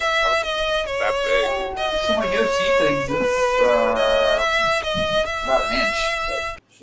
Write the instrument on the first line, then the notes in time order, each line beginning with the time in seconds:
violin
0.00 E5
0.43 D#5
0.86 C#5
1.76 D#5
2.20 C#5
3.07 B4
3.95 D#5
4.38 E5
4.83 D#5
5.25 E5